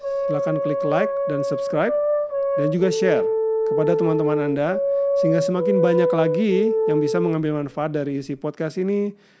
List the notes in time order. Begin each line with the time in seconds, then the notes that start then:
0.00 C#5
1.85 D5
2.29 C#5
2.79 A4
4.64 C#5
5.56 B4
6.48 A4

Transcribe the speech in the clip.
silakan klik like dan subscribe, dan juga share kepada teman-teman Anda, sehingga semakin banyak lagi yang bisa mengambil manfaat dari isi podcast ini,